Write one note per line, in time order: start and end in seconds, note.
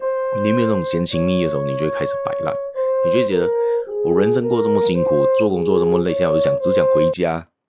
0.00 1.10 C5
1.11 2.74 C#5
2.74 3.30 C5
3.30 3.85 A#4
3.87 4.41 G#4
4.41 4.94 A#4
4.94 5.49 C5
5.49 6.04 G#4
6.05 6.60 C#5
6.60 7.14 C5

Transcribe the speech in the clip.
你没有那种闲情蜜意的时候，你就会开始摆烂。你就会觉得，我人生过这么辛苦，做工作这么累，现在我就想只想回家